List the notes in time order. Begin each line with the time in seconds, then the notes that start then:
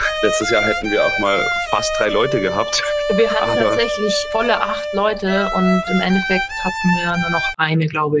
0.02 D#5
0.41 F5
0.84 G5
1.25 F5
1.66 D#5
2.08 D5
5.27 E5
5.84 F5
6.08 G5
6.49 A5
7.14 G5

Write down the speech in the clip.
Letztes Jahr hätten wir auch mal fast drei Leute gehabt. Wir hatten tatsächlich volle acht Leute und im Endeffekt hatten wir nur noch eine, glaube